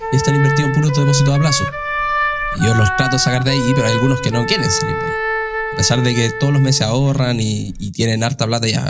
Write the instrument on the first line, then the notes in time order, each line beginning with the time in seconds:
oboe
0.00 A4
0.87 B4
1.33 C#5
1.71 D5
2.59 F#4
3.46 B4
4.31 A4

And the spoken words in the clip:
Y están invertidos en puros depósitos a plazo. Y yo los trato de sacar de ahí, pero hay algunos que no quieren salir de ahí. A pesar de que todos los meses ahorran y, tienen harta plata